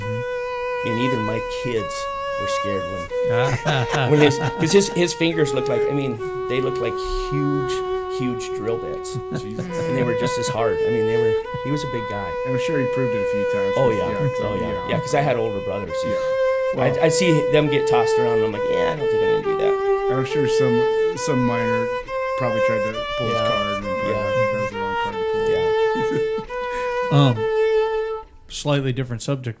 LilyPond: \new Staff \with { instrumentName = "violin" } { \time 4/4 \tempo 4 = 68 b'2 cis''4. b'8 | ais'2 gis'4 fis'4~ | fis'2. b'4 | a'4 b'2.~ |
b'2 c''4 b'4 | a'4 b'8 a'8 g'4 a'4 | b'4 c''4 d''4 c''4 | ais'8 a'4. b'4 a'4 | }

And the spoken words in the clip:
Mm-hmm. I mean, even my kids were scared when when his because his his fingers looked like I mean they looked like huge huge drill bits Jesus. and they were just as hard. I mean they were he was a big guy. And I'm sure he proved it a few times. Oh 'cause- yeah, 'cause oh I'm- yeah, yeah. Because I had older brothers. Yeah. Well, I I see them get tossed around, and I'm like, yeah, I don't think I'm going to do that. and I'm sure some some miner probably tried to pull his card and probably Yeah. that, that was the wrong card to pull. Yeah. um, slightly different subject.